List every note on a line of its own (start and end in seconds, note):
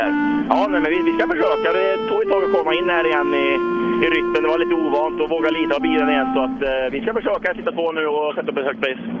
0.00 0.44 D4
0.44 0.64 C4
0.64 0.86 D4
0.88 1.32 E4
1.35 2.22 A4
2.22 2.65 G4
2.65 5.29 F4
5.33 5.74 E4
5.74 6.63 C4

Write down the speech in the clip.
här. Ja, nej, men vi, vi ska försöka. Det tog ett tag att komma in här igen i, i rytmen. Det var lite ovant att våga lita av bilen igen. Så att, eh, vi ska försöka sitta på nu och sätta upp ett högt pris.